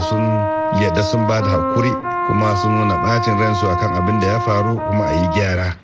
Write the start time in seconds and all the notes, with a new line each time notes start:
0.00 D#4
1.39 C4
2.02 F4
4.77 D#4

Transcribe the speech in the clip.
sun yadda sun ba da haƙuri. Kuma sun nuna bacin ransu akan abin da ya faru kuma a yi gyara.